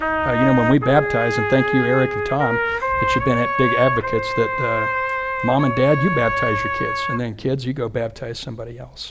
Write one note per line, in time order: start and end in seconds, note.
0.00 0.77 D#4
0.81 2.39 G#4
2.39 2.79 A#4
2.80 3.19 C5
3.19 3.99 C#5
4.02 5.58 C5
5.58 7.18 C#5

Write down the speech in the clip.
Uh, you know, when we baptize, and thank you, Eric and Tom, that you've been at big advocates that uh, mom and dad, you baptize your kids, and then kids, you go baptize somebody else.